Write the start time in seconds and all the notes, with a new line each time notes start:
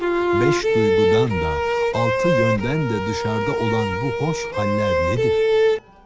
0.00 F4
0.62 A4
1.29 A#4
1.93 C5
2.59 A#4
4.52 C5
5.16 A4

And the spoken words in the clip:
Beş duygudan da altı yönden de dışarıda olan bu hoş haller nedir?